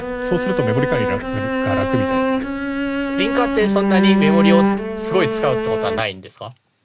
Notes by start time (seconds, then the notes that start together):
0.00 B3
1.21 C4
2.42 C#4
3.60 G3
4.77 A3